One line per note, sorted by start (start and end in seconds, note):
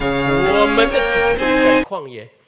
0.00 0.45 C#3
0.00 0.92 G#4
0.00 1.37 C#5
0.00 0.90 F5
0.49 0.90 C#4
0.90 1.36 A#3
0.90 1.38 A#4
0.90 1.37 G5
1.37 1.83 C4
1.37 1.84 D#4
1.37 1.82 C5
1.37 1.84 G#5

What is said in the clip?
我们的祖宗在旷野